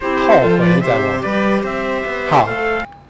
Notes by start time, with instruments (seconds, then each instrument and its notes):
0.00 cello C4, clarinet E4, viola G4, trumpet C5
0.39 cello F3, clarinet F4, viola A4
0.60 viola B4, trumpet D5
0.80 cello C3, clarinet G4, viola C5, trumpet E5
1.22 cello G3, viola B4, trumpet D5
1.62 cello C4, viola C5, trumpet E5
2.05 cello B3
2.44 cello A3, clarinet A4, trumpet F5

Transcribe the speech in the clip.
后悔，你知道不？好。